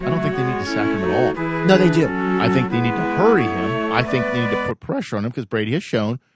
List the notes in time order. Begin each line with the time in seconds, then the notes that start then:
0.00 F#3 A3 F#4 C#5
0.32 G#3 B3
0.64 A3 C#4 E4
0.99 D#4 F#4
1.35 E3 E4 G#4 B4
1.68 D4
2.00 F#3 C#4 F#4 A4
2.68 G#3 B3 E4 B4
3.36 A3 C#5
3.71 A3
4.04 B3 B4 D5
4.38 G#3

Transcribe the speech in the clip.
I don't think they need to sack him at all. No, they do. I think they need to hurry him. I think they need to put pressure on him because Brady has shown